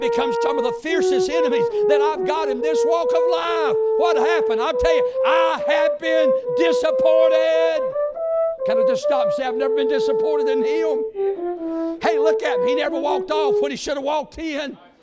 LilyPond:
\new Staff \with { instrumentName = "horn" } { \time 4/4 \tempo 4 = 140 ais'2 fis'4 b'8 ais'8 | gis'4 fis'8 gis'8 ais'4 b'4 | a'2. b'4 | c''4 d''4 c''4 b'4 |
c''4. b'8 c''8 d''8 e''4 | c''4 d''4 a'2~ | a'2 g'8 f'8 e'4 | a'4 b'4 e'8 fis'8 gis'4 | }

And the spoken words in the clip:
become some of the fiercest enemies that I've got in this walk of life. What happened? I'll tell you, I have been disappointed. Can I just stop and say, I've never been disappointed in Him? Hey, look at him. He never walked off when he should have walked in.